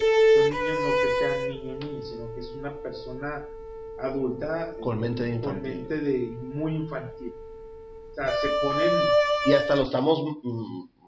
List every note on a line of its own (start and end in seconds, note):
0.00 0.51 A4
0.52 1.53 B4
1.53 8.25 A4
8.27 9.82 D5